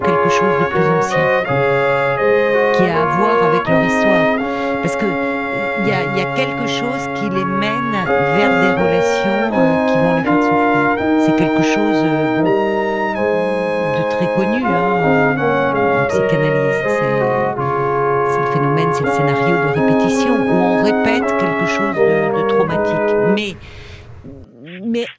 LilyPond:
<<
  \new Staff \with { instrumentName = "trumpet" } { \time 4/4 \tempo 4 = 82 cis''4. dis''8 f''4 dis''4 | cis''4 dis''4 f''2~ | f''2 cis''4 f''4 | g''4 gis''4 f''4 g''4~ |
g''4 ais''4 gis''2 | f''4 fis''8 f''8 dis''2 | cis''2 f''4 gis''4~ | gis''8 fis''8 e''4 dis''8 cis''8 b'4 | }
  \new Staff \with { instrumentName = "horn" } { \time 4/4 gis'4 ais'8 c''8 cis''4 c''4 | ais'4 gis'2.~ | gis'2. cis''4~ | cis''4 c''4 ais'2~ |
ais'2 c''2 | gis'4 cis''2 c''4 | gis'1~ | gis'2 ais'4 gis'4 | }
  \new Staff \with { instrumentName = "trombone" } { \time 4/4 f'4 fis'4 gis'4. fis'8 | f'4 dis'4 cis'2~ | cis'2. gis'4 | ais'4 dis'4 f'4 dis'4~ |
dis'1 | f'8 dis'8 cis'4 ais'4 gis'8 fis'8 | f'2 cis'4 dis'8 cis'8 | dis'4 cis'4 ais4 dis'4 | }
  \new Staff \with { instrumentName = "tuba" } { \time 4/4 cis'4 fis4 cis4 gis4 | ais4 c'4 cis'2 | cis2. cis'8 c'8 | ais4 c'4 d'4 dis'4~ |
dis'4 g4 gis2 | cis'8 c'8 ais8 gis8 fis4 gis4 | cis2 cis'4 c'4~ | c'4 cis'4 g4 gis4 | }
>>